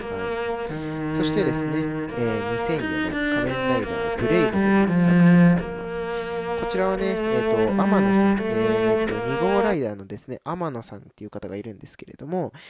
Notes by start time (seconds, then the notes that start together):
0.00 A#3
0.69 D#3
2.09 A#3
2.80 D#4
3.11 D4
3.49 C4
3.82 A#3
4.21 A3
4.53 G3
4.87 F3
5.59 A#3
6.98 A3
7.67 G3
8.38 A3
9.10 A#3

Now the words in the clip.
はい。そしてですね、えー、2004年、仮面ライダーブレイドという作品があります。こちらはね、えっ、ー、と、天野さん、えっ、ー、と、2号ライダーのですね、天野さんっていう方がいるんですけれども、